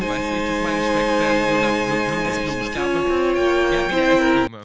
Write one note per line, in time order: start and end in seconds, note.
0.00 2.75 G#3
0.00 2.74 D#4
0.00 2.74 C5
0.00 3.32 G#5
2.74 3.05 C#4
2.74 3.90 F4
2.74 3.92 C#5
3.08 3.36 C4
3.34 3.89 A#3
3.34 4.47 G5
3.89 4.47 C4
3.89 4.47 E4
3.89 4.20 C5
4.20 4.47 A#4